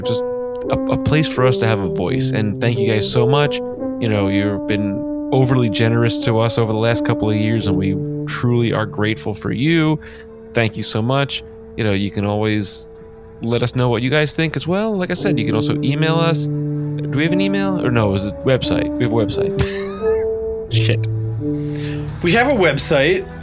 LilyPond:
\new Staff \with { instrumentName = "tuba" } { \time 4/4 \tempo 4 = 87 b4 c'4 g4 c4 | g8 a8 b8 c'8 d'2~ | d'4 cis'4 d'4 d4 | a1~ |
a1~ | a2 d2~ | d4 d'4 cis'4 d'4 | g4 a4 a,4 d4 | }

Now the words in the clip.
just a, a place for us to have a voice. And thank you guys so much. You know you've been overly generous to us over the last couple of years, and we truly are grateful for you. Thank you so much. You know you can always let us know what you guys think as well. Like I said, you can also email us. Do we have an email? Or no, is it website. We have a website. Shit. we have a website.